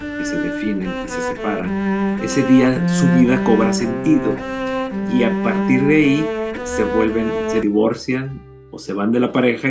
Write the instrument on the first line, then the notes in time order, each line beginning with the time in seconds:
cello
0.00 D4
0.85 C4
1.08 B3
1.36 A3
1.65 G3
2.18 C4
2.74 F3
3.25 G3
3.83 C3
4.38 C4
4.91 G3
6.00 A3
6.56 B3
7.08 A3